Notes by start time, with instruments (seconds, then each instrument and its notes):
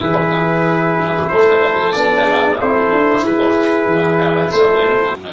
0.00 tuba E3, trombone E4, horn G#4, trumpet B4
1.28 tuba A3, horn A4, trumpet C5
1.92 tuba B3, trombone D4, trumpet D5
2.22 horn G#4
2.58 tuba C4, trombone E4, horn A4, trumpet C5
2.92 tuba D4
3.22 tuba E4, horn G#4, trumpet B4
3.85 tuba E3
4.50 tuba A3, horn A4, trumpet C5